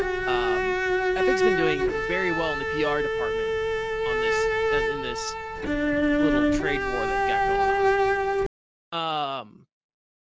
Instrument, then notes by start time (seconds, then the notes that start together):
cello
0.00 F#4
1.89 A4
5.65 D4
6.59 G4